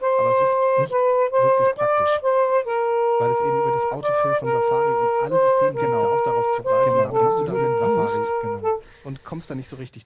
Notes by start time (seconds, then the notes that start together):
0.00 C5
0.89 B4
1.30 C5
1.76 D5
2.22 C5
2.64 A#4
4.01 D5
4.41 A#4
5.29 C5
5.73 A#4
6.63 C5
7.07 A4
7.50 A#4
8.60 A4